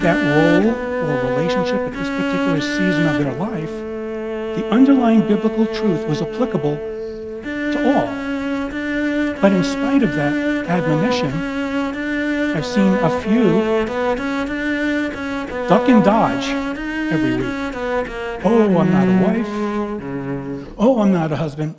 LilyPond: \new Staff \with { instrumentName = "cello" } { \time 4/4 \tempo 4 = 93 d'4 b2 cis'4 | d'4 a2.~ | a2.~ a8 d'8~ | d'8 cis'4 d'4 cis'4 d'8~ |
d'8 b4 cis'4 d'4 b8~ | b8 a4 b8 cis'8 d'4 cis'8 | b4 cis'4 dis'4 cis'8 b8 | ais8 gis8 fis4 gis4 cis4 | }